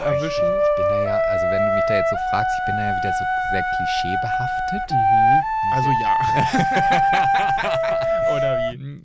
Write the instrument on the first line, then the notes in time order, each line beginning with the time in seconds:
flute
0.00 D5
1.05 E5
2.13 F#5
4.89 G5
5.41 A5
6.51 G5
7.63 E5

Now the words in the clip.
Ah, erwischen? Ich, ich bin da ja, also wenn du mich da jetzt so fragst, ich bin da ja wieder so sehr klischeebehaftet. also ja. Oder wie?